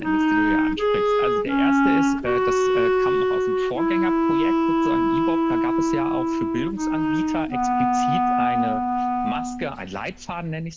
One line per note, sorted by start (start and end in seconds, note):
0.00 0.75 D#4
0.76 1.45 G#4
1.45 2.20 C#4
2.23 3.73 F#4
3.74 6.73 E4
6.73 7.47 D#4
7.47 9.72 B3